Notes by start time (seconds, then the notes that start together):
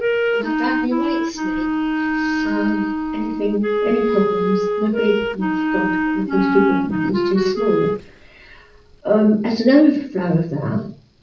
0.00 A#4
0.43 D#4
0.87 E4
1.34 D#4
3.60 G#4
4.91 A#4
5.38 D#4
6.26 C#4
6.89 D#4
7.12 F4
7.34 F#4
7.54 G#4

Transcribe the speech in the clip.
and my family awaits me. Um, anything, any problems, no big, no, God, nothing's too big, nothing's too small. Um, as an overflow of that,